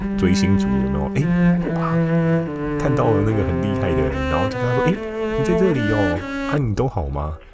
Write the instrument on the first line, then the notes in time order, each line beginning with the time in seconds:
cello
0.00 G3
1.20 F3
1.68 E3
2.46 D3
3.30 C3
4.12 C4
4.52 B3
4.95 A3
5.75 D4
6.19 C#4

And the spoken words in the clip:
追星族，有没有？哎，哇，看到了那个很厉害的人，然后就跟他说：“哎，你在这里哦，啊，你都好吗？”